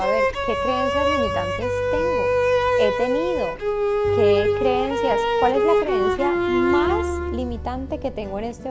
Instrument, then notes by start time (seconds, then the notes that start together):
violin
0.00 C5
0.33 C#5
1.60 B4
3.59 G#4
4.89 A#4
5.53 G#4
5.86 F#4
6.18 F4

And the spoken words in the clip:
a ver, ¿qué creencias limitantes tengo? He tenido. ¿Qué creencias? ¿Cuál es la creencia más limitante que tengo en este